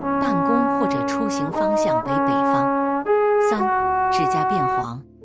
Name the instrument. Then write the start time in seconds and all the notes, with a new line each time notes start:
trombone
0.00 C#4
1.54 D#4
2.04 C#4
3.05 G#4
3.58 F#4